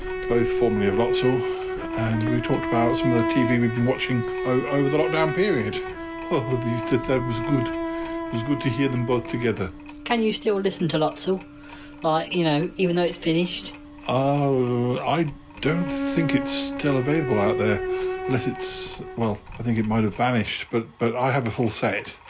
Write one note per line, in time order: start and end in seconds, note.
0.00 1.76 F#4
1.80 2.09 E4
2.11 2.39 D#4
2.39 3.57 E4
3.57 5.93 F#4
5.93 9.44 E4
9.44 15.62 D4
15.64 16.80 C#4
16.80 19.16 F#4